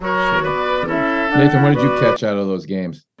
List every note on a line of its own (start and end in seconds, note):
0.00 0.42 F#3
0.00 0.85 F#4
0.00 0.43 A#4
0.00 0.45 C#5
0.43 0.85 B3
0.43 0.86 B4
0.43 0.88 D5
0.85 1.29 C#4
0.85 1.29 E4
0.85 1.74 A4
0.85 1.30 E5
1.29 1.51 D4
1.29 1.52 D4
1.29 1.73 F#5
1.53 1.72 C#4
1.53 1.72 E4
1.72 2.16 B3
1.72 2.16 F#4
1.72 2.16 B4
1.72 2.16 D5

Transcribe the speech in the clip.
sure, sure. Nathan, what did you catch out of those games?